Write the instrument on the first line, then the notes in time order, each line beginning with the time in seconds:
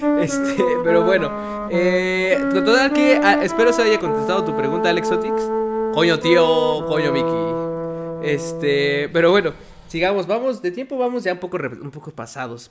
bassoon
0.00 D4
0.26 C#4
0.56 B3
0.85 A3
1.15 G#3
1.70 F#3
2.30 C#4
2.88 D4
3.47 E4
4.03 A3
6.20 B3
6.76 E3